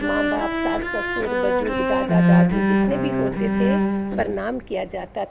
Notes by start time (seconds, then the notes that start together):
0.00 D4
0.39 E4
0.82 F4
1.25 B3
1.67 C4
2.08 F3
2.51 G3
2.90 C3
3.35 G3